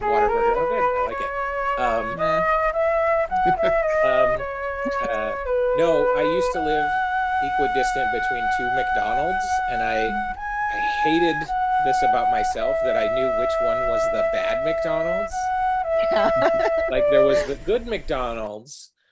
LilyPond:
\new Staff \with { instrumentName = "flute" } { \time 4/4 \tempo 4 = 110 gis'8 ais'8 b'4 cis''2 | dis''4 e''4 fis''8 e''8 dis''4 | cis''2 b'2 | fis''1~ |
fis''2. gis''4~ | gis''4 fis''2 e''4~ | e''1 | fis''4 e''2 d''4 | }